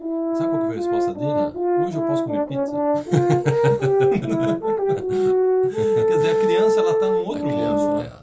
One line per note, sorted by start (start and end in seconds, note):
0.00 0.75 E4
0.75 1.14 F4
1.14 1.53 D4
1.54 1.91 F4
1.91 2.27 E4
2.27 2.47 D4
2.48 2.66 C#4
2.66 3.05 D4
3.06 3.44 F4
3.44 3.79 A#4
3.79 4.17 G4
4.22 4.60 E4
4.60 4.78 A4
4.78 4.97 G4
4.98 5.73 F#4
5.73 7.27 A4
7.29 8.06 D4